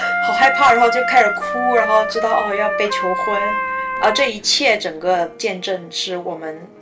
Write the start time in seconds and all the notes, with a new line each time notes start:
0.00 F5
1.40 D5
2.14 D#5
2.51 D5
2.89 C5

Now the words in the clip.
好害怕，然后就开始哭，然后知道哦要被求婚，而这一切整个见证是我们